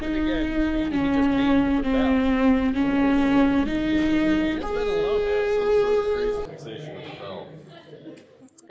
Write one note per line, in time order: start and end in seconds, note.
0.00 0.91 D#4
0.91 1.83 C#4
1.83 2.74 C4
2.74 3.66 C#4
3.66 4.59 D#4
4.62 6.45 G#4